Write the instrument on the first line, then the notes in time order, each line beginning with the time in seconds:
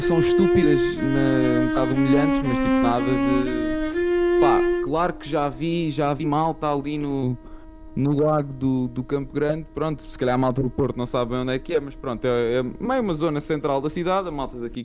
viola
0.00 F4
0.96 D#4
1.94 C#4
2.44 C4
2.97 C#4
3.46 D#4
3.93 F4
4.89 D#4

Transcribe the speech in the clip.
são estúpidas, um bocado humilhantes, mas tipo nada de pá, claro que já vi, já vi malta ali no, no lago do, do Campo Grande. Pronto, se calhar a malta do Porto não sabe onde é que é, mas pronto, é, é meio uma zona central da cidade, a malta daqui